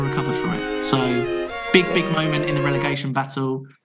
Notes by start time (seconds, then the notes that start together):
0.00 D#4 F#4 A#4 F#5
0.50 C4 D#4 G#4
0.98 C#4 F4 F5
1.24 C4 D#5
1.48 A#3 A#4 C#5 F5
1.72 G#3
1.96 G3 D#5
2.21 A3 F4 C5
2.44 A#3 C#5
2.70 A#4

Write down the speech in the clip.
recovered from it. So big yeah. big moment in the relegation battle.